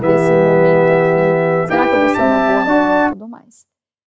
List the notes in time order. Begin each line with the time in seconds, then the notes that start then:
0.00 E3 B3 G4 E5
1.68 E4 G4 B4 G5
1.93 D4
2.14 C4 E5 A5
2.65 D4 F#4 D5